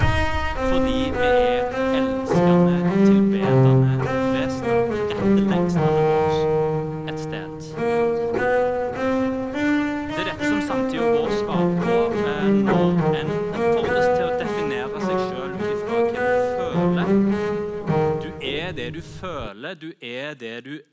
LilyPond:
\new Staff \with { instrumentName = "double bass" } { \time 4/4 \tempo 4 = 104 dis'4 c'4 b4 c'4 | f4 g4 c4 c'4 | ais8 gis8 g8 f8 dis2~ | dis4. ais4 b4 c'8~ |
c'8 d'4 dis'8 d'8 c'8 ais8 gis8 | f8 ais8 gis8 g8 f8 dis8 gis8 ais8 | b4 gis4 fis4 gis8 ais8 | b4 f8 g8 gis4 dis4 | }